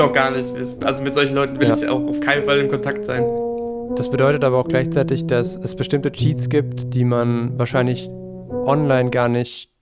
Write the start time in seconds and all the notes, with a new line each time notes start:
0.00 B3
0.80 C#4
1.56 D4
2.34 G#3
3.15 A#3
3.88 B3
4.64 E3
5.39 F#3
6.19 B2
7.72 F#3
8.49 B3